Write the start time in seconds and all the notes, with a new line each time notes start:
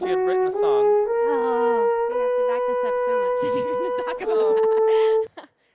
0.00 F#4
0.53 G#4
1.06 A#4
2.11 B4
4.23 A4